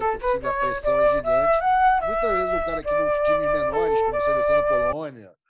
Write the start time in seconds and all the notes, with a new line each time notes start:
0.00 A4
0.21 B4
0.42 C#5
0.83 D5
1.23 E5
1.60 F#5
2.00 E5
2.84 D5
3.72 A4
4.12 D5